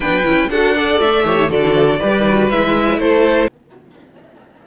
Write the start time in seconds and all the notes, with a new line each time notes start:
0.00 B3 D4 B4 G5
0.23 C#4 E4
0.49 D4 F#4 A4 F#5
0.74 A4 D5
0.99 A3 E5
1.24 G4 C#5
1.49 D3 F#4 A4 D5
1.99 G3 G4 B4
2.28 F#4
2.49 G#3 E4 E5
2.97 A3 A4 C5